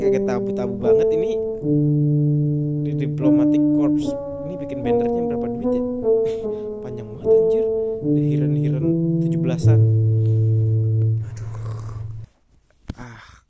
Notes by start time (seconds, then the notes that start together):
0.00 G3
0.83 A3
1.61 D3
3.21 D4
4.04 C#4
4.84 A#3
5.63 B3
6.02 A3
6.42 G#3
7.24 A3
8.01 D3
8.80 E3
9.62 A2